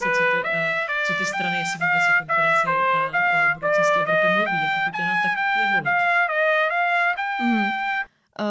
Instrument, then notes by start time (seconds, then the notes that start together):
trumpet
0.01 B4
0.43 E5
0.88 D5
1.32 G5
1.80 F5
2.28 E5
2.66 C5
3.13 F5
3.62 D5
4.05 D#5
4.46 G5
4.92 G#5
5.36 G5
5.84 F5
6.28 D#5
6.69 F5
7.16 G5